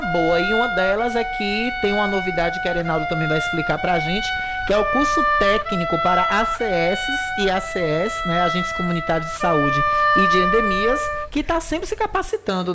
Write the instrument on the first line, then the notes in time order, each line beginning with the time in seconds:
oboe
0.00 F5
0.97 F#5
2.84 F5
3.76 F#5
4.73 D5
5.64 E5
6.58 F#5
7.53 E5
9.39 D5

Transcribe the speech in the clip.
boa e uma delas é que tem uma novidade que a Arenaldo também vai explicar para a gente, que é o curso técnico para ACS e ACS, né, agentes comunitários de saúde e de endemias, que está sempre se capacitando,